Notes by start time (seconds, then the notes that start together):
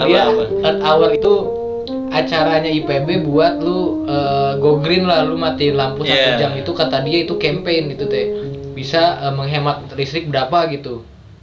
0.01 A#3
0.22 A3
0.48 G3
0.94 A3
1.42 A#3
1.87 C4
2.36 D4
2.56 D#4
2.81 F4
3.03 D#4
3.31 D4
3.74 D#4
4.22 G#3
4.69 C#4
5.13 C4
5.66 G#3
6.09 C#4
6.81 C4
7.02 A#3
7.25 G#3
7.50 F#3
7.98 G#3
8.42 C#3